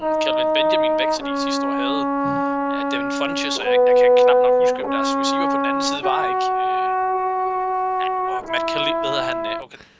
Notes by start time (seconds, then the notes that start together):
0.00 D#4
1.19 C#4
3.63 B3
4.84 C#4
6.02 F#4
8.43 E4